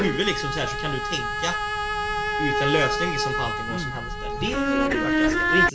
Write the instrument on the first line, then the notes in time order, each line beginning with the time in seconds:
cello
0.00 G#4
4.53 C#4
4.94 D#4
5.33 F4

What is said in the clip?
huvud liksom så här så kan du tänka ut en lösning liksom på allting vad som Mm. händer. Så där. Det hade ju varit ganska, och inte